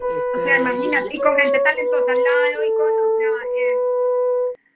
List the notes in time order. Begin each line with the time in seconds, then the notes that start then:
0.00 B4
1.16 C#5
1.74 B4
2.54 A4
3.41 B4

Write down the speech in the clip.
Este, O sea, imagínate, y con gente talentosa al lado y con, o sea, es,